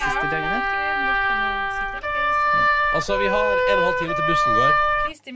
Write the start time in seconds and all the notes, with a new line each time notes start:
0.00 G4
2.02 D5
3.07 B4
4.07 D5